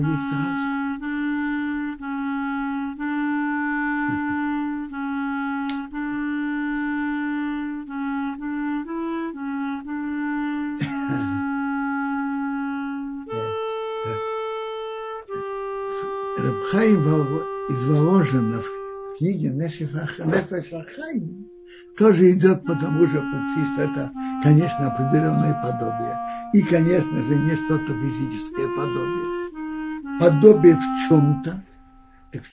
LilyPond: \new Staff \with { instrumentName = "clarinet" } { \time 4/4 \tempo 4 = 61 cis'4 d'4 cis'4 d'4~ | d'4 cis'4 d'2 | cis'8 d'8 e'8 cis'8 d'4 cis'4~ | cis'4. a'2 g'8~ |
g'2.~ g'8 f'8~ | f'2. cis'4~ | cis'8 c'8 ais2 dis'4~ | dis'4 f'4 dis'8 cis'8 c'4 | }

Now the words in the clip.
есть разум. Рабхаим из Воложина в книге Нефеш Ахаим тоже идет по тому же пути, что это, конечно, определенное подобие. И, конечно же, не что-то физическое подобие. Подобие в чем-то. Так в